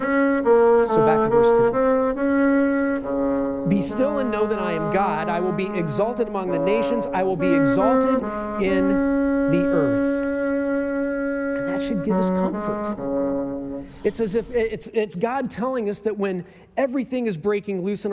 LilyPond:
\new Staff \with { instrumentName = "bassoon" } { \time 4/4 \tempo 4 = 139 cis'4 ais4 a4 ais4 | c'4 cis'2 cis4~ | cis4 gis2.~ | gis2. cis4~ |
cis4 cis'4 c'4 gis4 | cis'1~ | cis'1 | fis4 gis4 cis2 | }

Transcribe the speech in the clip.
So back to verse 10. Be still and know that I am God. I will be exalted among the nations. I will be exalted in the earth. And that should give us comfort. It's as if it's, it's God telling us that when everything is breaking loose in